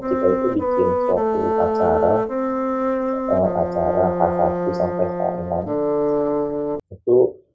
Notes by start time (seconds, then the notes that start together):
0.00 C4
0.58 B3
1.15 A3
2.27 C4
3.43 F3
5.64 D3